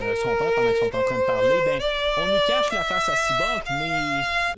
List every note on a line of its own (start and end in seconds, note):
0.00 0.91 A#4
0.92 1.79 C5
1.79 2.70 D5
2.70 3.61 E5
3.65 4.55 F5